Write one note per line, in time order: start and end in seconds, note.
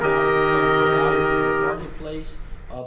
0.00 1.78 D#3
0.00 1.78 G4
0.00 1.76 A#4
0.00 1.78 D#5